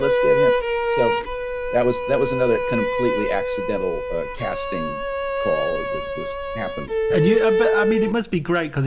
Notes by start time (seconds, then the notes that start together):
0.00 B4
0.61 A#4
1.25 B4
4.38 C#5
6.87 A4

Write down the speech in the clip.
Let's get him. So that was that was another completely accidental uh, casting call that just happened And you, uh, but I mean, it must be great because